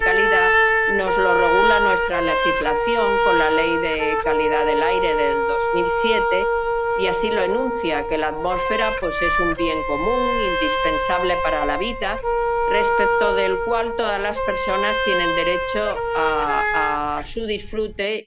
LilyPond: \new Staff \with { instrumentName = "oboe" } { \time 4/4 \tempo 4 = 113 a'2 ais'2 | c''4 ais'2~ ais'8 a'8 | ais'1~ | ais'1 |
c''4 d''4 c''2~ | c''2. ais'4~ | ais'2. c''4~ | c''2 ais'4 gis'4 | }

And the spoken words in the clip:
calidad nos lo regula nuestra legislación con la Ley de Calidad del Aire del 2007 y así lo enuncia, que la atmósfera pues, es un bien común, indispensable para la vida respecto del cual todas las personas tienen derecho a, su disfrute